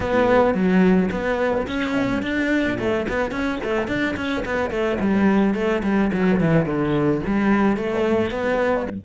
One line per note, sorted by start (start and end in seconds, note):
0.00 0.54 B3
0.54 1.09 F#3
1.11 1.66 B3
1.67 2.22 C#4
2.22 2.78 D4
2.79 3.06 A3
3.08 3.31 B3
3.31 3.58 C#4
3.63 3.87 A3
3.87 4.15 D4
4.16 4.44 C#4
4.45 4.70 B3
4.70 4.98 A3
5.00 5.54 G3
5.54 5.82 A3
5.83 6.11 G3
6.12 6.40 F#3
6.40 6.65 E3
6.65 7.21 D3
7.26 7.77 G3
7.77 8.31 A3
8.31 8.86 B3